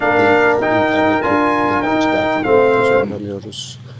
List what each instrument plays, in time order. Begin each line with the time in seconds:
0.00 tuba A#3, trombone D4, horn A#4, trumpet F5
0.60 tuba D#4, trombone D#4, trumpet G5
1.21 tuba D4, trombone F4, trumpet G#5
1.82 tuba D#4, trombone D#4, trumpet G5
2.43 tuba A3, trombone C4, horn C5, trumpet F5